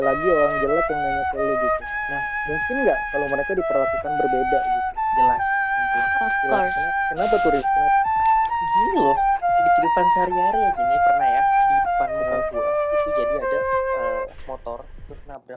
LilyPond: \new Staff \with { instrumentName = "flute" } { \time 4/4 \tempo 4 = 134 dis''4. e''8 fis''4 dis''4 | gis''1 | e''4 fis''2 a''4 | g''1 |
f''4 g''4 a''4 ais''4 | a''8 g''8 f''4 ais''4 a''8 g''8 | f''4 g''4. f''8 dis''4 | d''2 c''2 | }